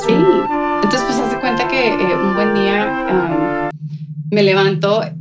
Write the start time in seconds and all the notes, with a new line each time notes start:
0.00 A#3 G4 E5 A5
0.23 C4
0.47 D4 F4 D5
0.93 E4 G4 G5
1.15 C5
1.40 F4 A5
1.60 E4
1.85 D4 D5
2.09 C4
2.33 A#3 G5
2.77 C4 E4 C5
3.04 A#4
3.25 D4 F4 A4 F5